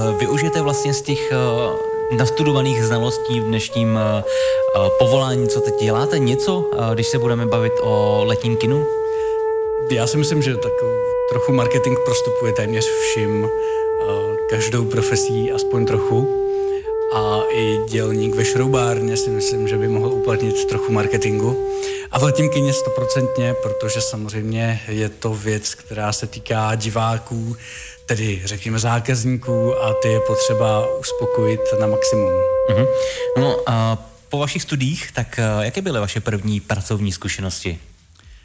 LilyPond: \new Staff \with { instrumentName = "horn" } { \time 4/4 \tempo 4 = 57 gis'4 a'2~ a'8 cis''8 | c''4 gis'4. ais'8 b'4 | a'2 b'2 | a'2 g'2 |
a'4 g'2.~ | g'4 c''2 b'4~ | b'1 | c''4. b'8 c''4. b'8 | }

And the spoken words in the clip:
využijete vlastně z těch uh, nastudovaných znalostí v dnešním povolání, co teď děláte? Něco, když se budeme bavit o letním kinu? Já si myslím, že tak trochu marketing prostupuje téměř vším, uh, každou profesí aspoň trochu. A i dělník ve šroubárně si myslím, že by mohl uplatnit trochu marketingu. A v letním kině stoprocentně, protože samozřejmě je to věc, která se týká diváků, tedy řekněme zákazníků a ty je potřeba uspokojit na maximum. Uh-huh. No a po vašich studiích, tak jaké byly vaše první pracovní zkušenosti?